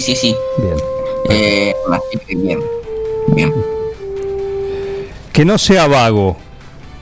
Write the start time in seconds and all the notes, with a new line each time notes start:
0.00 C5
2.28 A#4
2.84 A4
3.98 G4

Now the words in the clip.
sí, sí. Bien. Eh, bien. Bien. Que no sea vago.